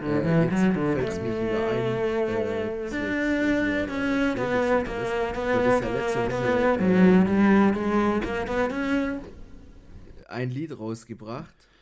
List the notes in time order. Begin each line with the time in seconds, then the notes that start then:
0.00 D3
0.24 E3
0.50 F#3
0.75 D3
1.01 A3
2.91 D4
3.88 C#4
4.37 B3
4.86 A#3
5.34 B3
5.82 A#3
6.30 B3
6.79 F#3
7.25 G3
7.73 G#3
8.24 A#3
8.47 B3
8.70 C#4